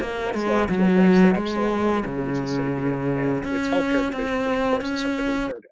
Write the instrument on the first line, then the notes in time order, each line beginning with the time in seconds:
cello
0.00 A#3
0.34 G#3
0.69 F#3
1.35 G#3
2.05 C#3
3.43 C#4
4.12 C4
4.81 C#4